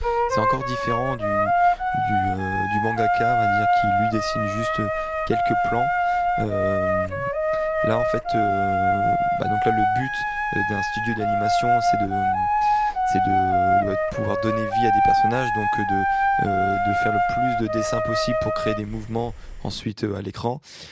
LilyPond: \new Staff \with { instrumentName = "flute" } { \time 4/4 \tempo 4 = 102 ais'8 c''8 cis''4 dis''8 f''8 fis''4 | gis''4 f''2 dis''4~ | dis''4 f''2 dis''4 | cis''8 dis''4. f''2 |
fis''4 gis''2 f''4~ | f''8 fis''8 gis''4 fis''4 f''8 dis''8 | cis''4 g''4 gis''4 g''4 | f''2 dis''2 | }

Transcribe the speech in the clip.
c'est encore différent du du, du mangaka, on va dire, qui lui dessine juste quelques plans. Euh, Là, en fait, euh, bah donc là, le but euh, d'un studio d'animation, c'est de c'est de, de, pouvoir donner vie à des personnages, donc de euh, de faire le plus de dessins possible pour créer des mouvements ensuite à l'écran.